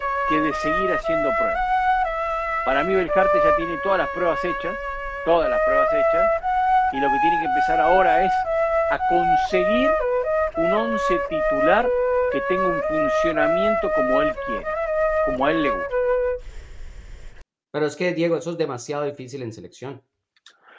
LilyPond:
\new Staff \with { instrumentName = "flute" } { \time 4/4 \tempo 4 = 117 cis''4 dis''4 e''4 fis''4 | e''2 d''4 cis''4~ | cis''2~ cis''8 dis''4 e''8~ | e''8 fis''4 gis''4 fis''4.~ |
fis''8 e''4 fis''4 dis''4 b'8 | dis''8 e''8 cis''4 dis''4 b'4 | cis''4 dis''4 e''4 dis''4 | cis''8 dis''16 e''16 dis''4 cis''4 b'4 | }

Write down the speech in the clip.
que de seguir haciendo pruebas. Para mí Belcarte ya tiene todas las pruebas hechas, todas las pruebas hechas, y lo que tiene que empezar ahora es a conseguir un once titular que tenga un funcionamiento como él quiera, como a él le guste. Pero es que, Diego, eso es demasiado difícil en selección.